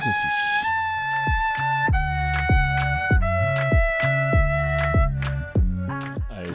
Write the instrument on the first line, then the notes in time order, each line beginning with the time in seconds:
trumpet
0.00 G#5
0.63 A5
1.93 F#5
3.21 E5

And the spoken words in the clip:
ceci. Allez,